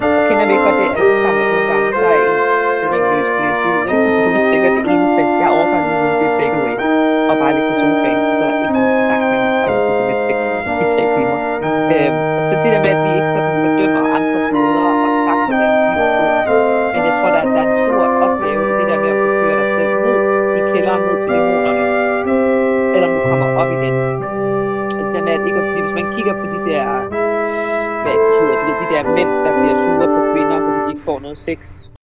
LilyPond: <<
  \new Staff \with { instrumentName = "trumpet" } { \time 4/4 \tempo 4 = 62 f''4 dis''4 c''4 d''4 | dis''4 f''2 g''4~ | g''4 gis''8 g''8 f''2 | g''2~ g''8 gis''8 ais''4 |
g''4 f''4 dis''8 d''4.~ | d''2 f''4 e''4~ | e''4 d''2. | e''4 c''4 b'4 a'4 | }
  \new Staff \with { instrumentName = "horn" } { \time 4/4 a'4 ais'4 c''4. ais'8 | a'8 g'8 f'4 ais'2~ | ais'4 c''2 ais'4~ | ais'1 |
dis''4. d''8 c''4 b'4~ | b'2 d''4 c''4~ | c''4 b'2.~ | b'4 a'4 g'2 | }
  \new Staff \with { instrumentName = "trombone" } { \time 4/4 d'8 c'8 g'4 f'2 | dis'4 d'2 dis'4~ | dis'2. d'4 | dis'2. f'4 |
dis'8 d'8 c'8 d'8 dis'8 f'8 g'4~ | g'1~ | g'1 | e'2 d'2 | }
  \new Staff \with { instrumentName = "tuba" } { \time 4/4 d'4 g4 a4 ais4 | c'4 d'4 ais4 dis'4 | d'4 c'4 gis4 ais4 | dis2 dis'4 d'4 |
c'8 ais8 a8 b8 c'4 g4~ | g2 b4 c'4 | c4 g2. | gis4 a4 b8 c'8 d'4 | }
>>